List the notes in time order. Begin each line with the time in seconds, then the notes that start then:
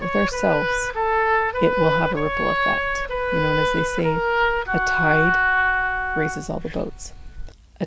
0.00 C#5
0.31 B4
0.94 A4
1.53 B4
2.15 C#5
3.09 B4
4.03 A#4
4.66 F#4